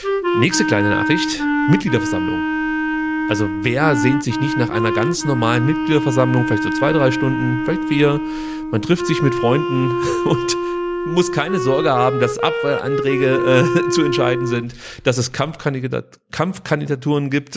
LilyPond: \new Staff \with { instrumentName = "clarinet" } { \time 4/4 \tempo 4 = 131 g'8 f'8 dis'2 d'4 | dis'1~ | dis'16 d'4 dis'4 f'4 dis'8.~ | dis'1~ |
dis'2.~ dis'8 f'8~ | f'1~ | f'4 fis'4 gis'4 ais'4 | gis'8 fis'8 f'2. | }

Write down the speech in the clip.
Nächste kleine Nachricht, Mitgliederversammlung. Also wer sehnt sich nicht nach einer ganz normalen Mitgliederversammlung, vielleicht so zwei, drei Stunden, vielleicht vier. Man trifft sich mit Freunden und muss keine Sorge haben, dass Abwahlanträge äh, zu entscheiden sind, dass es Kampfkandidat Kampfkandidaturen gibt